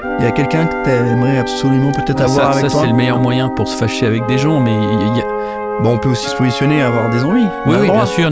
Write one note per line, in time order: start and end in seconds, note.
0.00 2.09 B3
0.00 2.08 D4
0.00 4.14 G4
0.00 1.04 F5
1.07 2.09 G5
2.08 4.17 C4
2.08 4.14 D#4
2.08 6.23 D#5
4.14 6.22 G#3
4.14 7.23 G#4
4.14 6.22 C5
6.22 6.73 C#4
6.22 7.77 C#5
6.22 7.26 F5
6.73 7.25 B3
7.23 7.76 A#3
7.23 8.27 C#4
7.23 8.27 F#5
7.76 8.27 G#3
7.76 8.27 B4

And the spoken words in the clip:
Il y a quelqu'un que tu aimerais absolument peut-être Ah, avoir ça, avec ça, toi c'est le meilleur moyen pour se fâcher avec des gens, mais il y a- Bon, on peut aussi se positionner, avoir des envies. On Oui, oui, bien sûr.